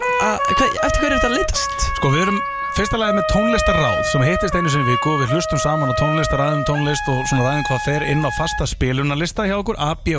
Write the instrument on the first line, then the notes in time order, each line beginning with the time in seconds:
trumpet
0.00 B4
0.38 C#5
0.76 D#5
1.54 C#5
3.01 D#5
4.51 C#5
5.27 D#5
6.74 G#5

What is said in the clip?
að, hvað, Eftir hverju er þetta að leitast? Sko, við erum fyrsta lagi með tónlistarráð sem hittist einu sinni viku og við hlustum saman á tónlistar, ræðum tónlist og svona ræðum hvað fer inn á fasta spilunarlista hjá okkur, A, B